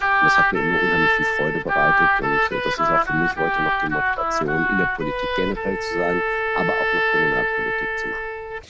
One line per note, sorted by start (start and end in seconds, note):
0.00 0.53 G4
0.53 1.64 A4
1.68 2.21 G4
2.21 2.49 A4
2.50 2.77 B4
2.77 3.05 E4
3.06 3.33 F#4
3.35 3.90 G4
3.90 4.16 F#4
4.16 4.44 E4
4.46 4.99 F#4
4.99 5.54 B4
5.55 8.61 A4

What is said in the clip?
Und das hat mir immer unheimlich viel Freude bereitet und äh, das ist auch für mich heute noch die Motivation, in der Politik generell zu sein, aber auch noch Kommunalpolitik zu machen.